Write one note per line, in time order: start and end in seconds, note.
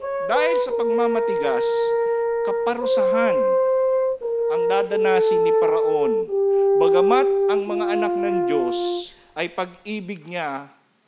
0.00 0.32 C#5
0.32 0.67 B4
0.69 2.78 A#4
2.80 4.20 C5
4.21 4.89 A#4
4.89 6.28 A4
6.28 7.66 G4
7.66 9.06 F4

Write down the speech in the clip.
dahil sa pagmamatigas, kaparusahan ang dadanasin ni Paraon. Bagamat ang mga anak ng Diyos ay pag-ibig niya